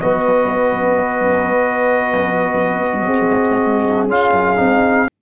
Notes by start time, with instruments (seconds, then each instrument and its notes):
0.00 tuba B3, trombone F#4, horn B4, trumpet D#5
3.04 tuba C4, horn G#4
4.06 tuba C#4, trombone F4, trumpet F5
4.56 tuba C4, trombone D#4